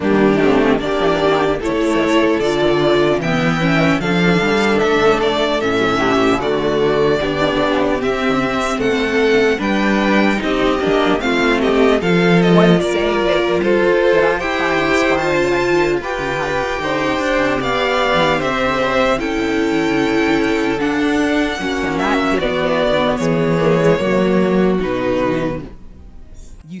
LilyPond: <<
  \new Staff \with { instrumentName = "violin" } { \time 4/4 \tempo 4 = 75 g'4 d''4 cis''4 d''4 | g''4 f''4 e''8 d''8 e''4 | d''2 e''4 fis''4 | g''4 dis''4 f''8 dis''8 f''8 dis''8 |
d''4 c''4 g''4 a''4 | g''2 f''4 e''4 | g''2 fis''4. e''8 | d''4 cis''2 b'4 | }
  \new Staff \with { instrumentName = "violin" } { \time 4/4 d'4 g'4 a'2 | e''4 a'2~ a'8 g'8 | fis'4 g'2 a'4 | b'4 g'4 f'8 g'8 a'4 |
ais'4 a'4 c''2 | b'4 c''4 d''4 c''4 | a'2. fis'4~ | fis'4 gis'4 fis'2 | }
  \new Staff \with { instrumentName = "viola" } { \time 4/4 ais8 c'8 d'4 e'4 f'4 | b8 cis'8 d'2 cis'4 | a4 d'4 c'2 | d'4 dis'8 d'8 c'4 f'4~ |
f'2 g'4 f'4 | g'1 | e'2 d'4 cis'4 | b4. ais16 gis16 ais4 dis'4 | }
  \new Staff \with { instrumentName = "cello" } { \time 4/4 g8 a8 ais4 a4 d4 | e4 f8 g8 a4 a,4 | d4 b4 c'4 a4 | g4 c'8 ais8 a4 f4 |
ais4 f'4 e'4 f'4~ | f'4 dis'8 d'8 b4 c'4 | cis'2 d'4 ais4 | b4 e4 fis4 b,4 | }
>>